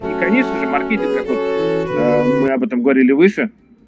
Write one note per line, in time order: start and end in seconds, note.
0.00 1.55 F#3
0.00 0.94 A3
0.00 1.24 C#4
0.00 0.96 F#4
0.94 1.25 B3
0.94 1.25 G#4
1.24 1.88 C#4
1.24 2.48 F#4
1.24 1.86 A4
1.55 1.86 E3
1.86 2.48 D3
1.86 2.48 B3
1.86 2.48 B4